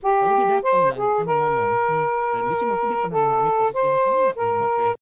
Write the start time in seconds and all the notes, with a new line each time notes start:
0.02 G4
0.62 C5
0.95 G#4
1.25 A#4
3.10 A4
3.73 C5
4.35 A#4